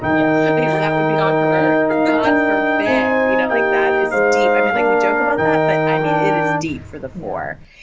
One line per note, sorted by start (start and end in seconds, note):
0.00 1.58 D#3
0.00 4.74 D#4
0.00 2.86 A#4
0.00 1.89 G5
1.58 2.21 D#4
1.89 2.21 F5
2.23 2.86 D4
2.23 2.84 G5
2.84 3.50 C4
2.84 3.49 C5
2.84 3.47 G#5
3.48 4.11 A#3
3.48 4.11 G4
3.48 4.10 G5
4.10 4.72 G#3
4.10 4.73 C5
4.10 5.36 F5
4.72 5.35 A#3
4.72 5.38 D4
4.72 6.63 A#4
5.36 6.64 D#3
5.36 6.01 D#4
5.36 6.63 G5
6.02 6.65 D4